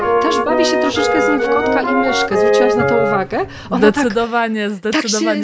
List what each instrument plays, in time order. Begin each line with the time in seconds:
0.00 tuba A#3, trombone F4, horn A#4, trumpet C#5
0.23 horn G#4
0.47 tuba B3, trombone D#4, horn F#4, trumpet D#5
0.93 tuba A#3, trombone G#4, horn B4, trumpet F5
1.17 tuba G#3
1.37 tuba A#3, trombone C#4, horn A#4, trumpet F#5
1.61 tuba C4, trombone D#4
1.83 tuba C#4, trombone F4, horn G#4, trumpet F5
2.07 trombone F#4, horn A#4
2.30 tuba G#3, trombone G#4, horn C5, trumpet D#5
2.77 tuba C#3, horn C#5, trumpet F5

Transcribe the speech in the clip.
też bawi się troszeczkę z nim w kotka i myszkę. Zwróciłaś na to uwagę? Ona zdecydowanie, tak, zdecydowanie.